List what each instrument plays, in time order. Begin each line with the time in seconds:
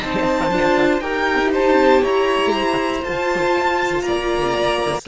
0.00 cello C4, viola D#4, violin C5 A5
0.50 cello D4, viola F4
0.99 cello D#4, viola G4, violin A#4 G5
1.51 violin C5 A5
2.01 cello E4, violin C#5 A#5
2.53 violin C5
3.01 viola F4, cello F4, violin A5
4.02 cello A#3, violin D5 A#5